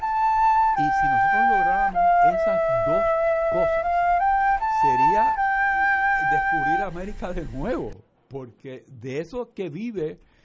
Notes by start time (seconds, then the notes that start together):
0.00 A5
0.75 G5
1.93 F5
2.31 E5
3.83 F5
4.19 G5
4.59 A5
5.36 G5